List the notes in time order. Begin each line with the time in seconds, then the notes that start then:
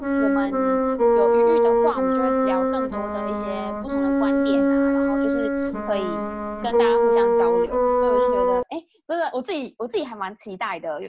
0.00 C#4
0.51 C4
0.97 A#3
1.94 C4
2.90 G#3
3.85 C#4
5.72 G#3
6.71 A#3
7.70 B3